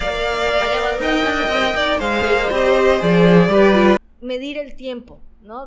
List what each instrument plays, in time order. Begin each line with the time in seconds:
0.00 cello A#3, viola A#4, violin D5 F5
0.99 cello D#4, violin D#5 G5
1.25 cello D4
1.48 cello C4
1.76 cello D#4, violin D5
1.98 cello G#3, viola G#4, violin C5 F5
2.24 cello A#3
2.51 cello C4, viola G4, violin D#5
3.00 cello F3, viola G#4, violin D5
3.48 cello G3, viola G4, violin B4
3.73 viola F4